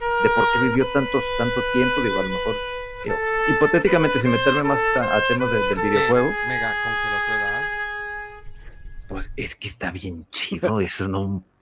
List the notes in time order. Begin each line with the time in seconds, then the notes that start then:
0.00 A#4
0.79 B4
3.07 A4
3.85 B4
4.24 C5
4.63 A4
5.01 C5
5.39 B4
5.76 A4
6.15 G#4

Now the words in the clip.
de por qué vivió tantos, tanto tiempo, digo, a lo mejor, digo, hipotéticamente, sin meterme más a, a temas de- del Es que videojuego, Mega congeló su edad. pues es que está bien chido, eso no,